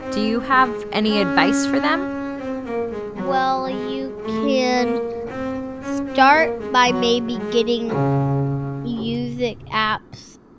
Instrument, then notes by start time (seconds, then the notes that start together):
double bass
0.00 C4
0.52 G#3
1.08 C#4
2.39 C4
2.65 A#3
2.91 G#3
3.17 F#3
3.70 G#3
4.22 A3
4.75 A#3
5.30 C4
5.82 C#4
6.06 C4
6.36 A#3
6.59 G#3
6.86 F#3
7.38 G#3
7.92 C#3